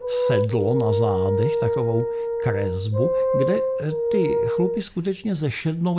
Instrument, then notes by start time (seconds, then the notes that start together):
horn
0.00 B4
0.49 A#4
2.92 C5
3.88 A#4